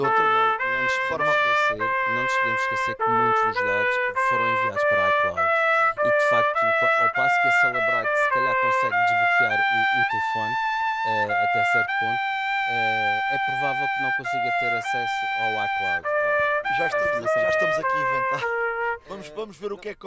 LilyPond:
\new Staff \with { instrumentName = "trumpet" } { \time 4/4 \tempo 4 = 101 a'4 c''4 d''4 c''4~ | c''4 a'4 b'4 c''4 | d''4 e''4 d''4 e''4 | f''4 e''8 d''8 c''4 f''4 |
g''4 a''2 f''4 | g''1 | f''4 g''2 d''4 | g''8 d''8 dis''4 c''4 ais'4 | }